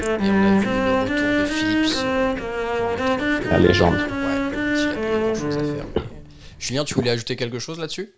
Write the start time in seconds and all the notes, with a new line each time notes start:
0.00 A3
0.19 G3
0.64 C4
1.07 D4
1.48 D#4
1.93 C4
2.38 A#3
2.98 C4
3.19 D4
3.44 D#4
3.65 F4
3.88 D4
4.09 C#4
4.54 D4
4.95 A3
5.38 D3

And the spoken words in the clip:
et, on a vu le retour de Phillips euh, pour notre plus La légende. Ouais, bon, même s'il a pas eu grand-chose à faire. Mais Julien, tu voulais ajouter quelque chose là-dessus?